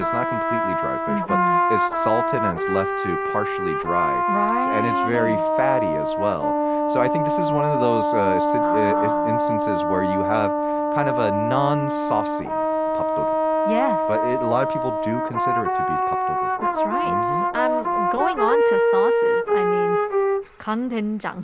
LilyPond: \new Staff \with { instrumentName = "trombone" } { \time 4/4 \tempo 4 = 94 e'2 f'4 e'4 | g'2 f'2 | dis'2 d'2~ | d'1~ |
d'2.~ d'8 dis'8~ | dis'1 | f'8 fis'4. f'16 dis'16 f'4 dis'8 | f'8 fis'16 gis'16 ais'4. gis'4 g'8 | }